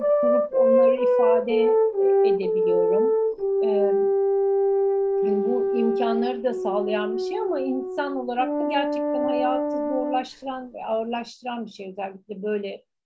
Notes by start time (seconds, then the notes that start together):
0.00 D5
0.51 C5
0.97 B4
1.47 A4
1.93 G4
2.42 A4
3.38 G4
6.47 F#4
8.37 D4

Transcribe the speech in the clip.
kurup onları ifade edebiliyorum. E, yani bu imkanları da sağlayan bir şey ama insan olarak da gerçekten hayatı zorlaştıran ve ağırlaştıran bir şey özellikle böyle